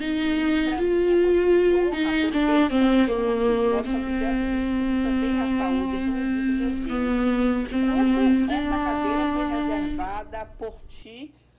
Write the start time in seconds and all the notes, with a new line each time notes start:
0.00 D#4
0.78 F4
1.92 D#4
2.33 D4
2.70 C4
3.07 A#3
3.85 C4
6.89 B3
7.71 C4
8.49 D4